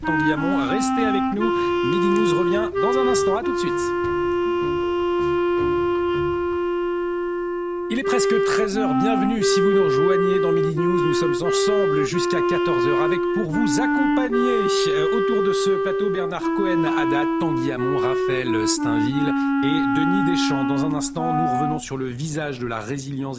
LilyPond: \new Staff \with { instrumentName = "clarinet" } { \time 4/4 \tempo 4 = 88 dis'8 cis'8 c'4 f'2 | g'4 f'2.~ | f'2.~ f'8. g'16~ | g'8. c'4 g'2 f'16~ |
f'8. g'4 f'2 d'16~ | d'4 g'2. | e'2 fis'4 e'8 d'8 | cis'2. b4 | }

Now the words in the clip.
Tanguy Hamon. Restez avec nous. Midi News revient dans un instant. À tout de suite. Il est presque 13h, bienvenue si vous nous rejoignez dans Midi News. Nous sommes ensemble jusqu'à 14h avec pour vous accompagner euh, autour de ce plateau Bernard Cohen, Haddad, Tanguy Hamon, Raphaël Steinville et Denis Deschamps. Dans un instant, nous revenons sur le visage de la résilience